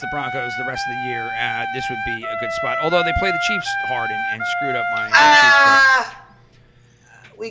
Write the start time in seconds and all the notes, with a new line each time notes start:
0.00 F#5
0.74 G5
2.21 E5
2.90 F5
3.64 G5
4.38 F5
5.10 E5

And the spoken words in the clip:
the Broncos the rest of the year. Uh, this would be a good spot. Although they play the Chiefs hard and, and screwed up my, my Chiefs pick. Ah, we